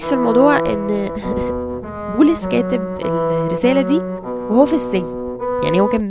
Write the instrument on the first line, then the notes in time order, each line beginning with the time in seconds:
bassoon
0.00 E3
1.20 B2
1.82 G#3
2.40 F#3
3.00 E3
3.61 F#3
4.21 B2
5.38 B3